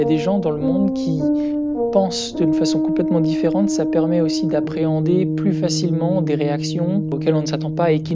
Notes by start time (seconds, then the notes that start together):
0.00 A#3
0.60 C4
1.19 D4
1.75 A#3
2.34 D#4
4.64 D#3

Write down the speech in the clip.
a des gens dans le monde qui pensent d'une façon complètement différente, ça permet aussi d'appréhender plus facilement des réactions auxquelles on ne s'attend pas et qui